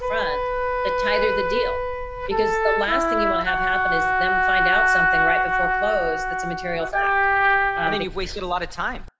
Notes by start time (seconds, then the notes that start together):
0.00 B4
2.30 A4
2.87 E4
3.44 F#4
6.92 G4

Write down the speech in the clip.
front, the tighter the deal because the last thing you want to have happen is them find out something right before close that's a material fact. Um, and then you've wasted a lot of time.